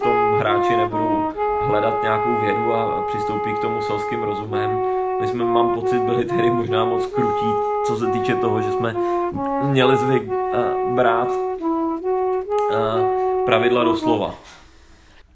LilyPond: \new Staff \with { instrumentName = "saxophone" } { \time 4/4 \tempo 4 = 135 gis'4 f'4 dis'4 gis'4~ | gis'1~ | gis'2 fis'2 | f'4 fis'4 f'4 fis'4 |
gis'2 fis'2 | f'4 cis'4 gis'4 fis'4~ | fis'2 e'4 fis'4 | gis'4 fis'2 e'8 dis'8 | }